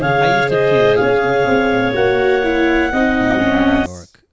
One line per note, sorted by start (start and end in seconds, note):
0.00 0.97 C#3
0.00 1.93 G#4
0.00 0.49 C#5
0.00 0.49 F5
0.49 0.98 C5
0.49 0.95 D#5
0.95 1.45 C#4
0.95 2.92 C#5
0.95 1.92 F5
1.45 1.94 C4
1.93 2.92 A#3
1.93 2.41 F#4
1.93 3.86 F#5
2.43 2.91 E4
2.92 3.86 C4
2.92 3.39 D#4
2.92 3.86 D#5
3.39 3.86 C#4